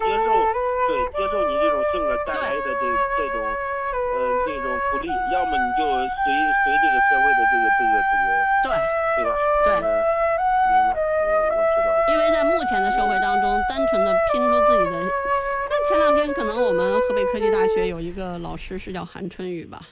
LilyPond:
\new Staff \with { instrumentName = "flute" } { \time 4/4 \tempo 4 = 107 a'4 b'4 d''2 | cis''2. b'4 | cis''4 fis''2 g''4~ | g''2.~ g''8 e''8~ |
e''8 d''4 e''4 fis''4 dis''8~ | dis''8 e''2 fis''4.~ | fis''8 e''4 d''4 cis''4. | d''4 cis''8 b'4. a'4 | }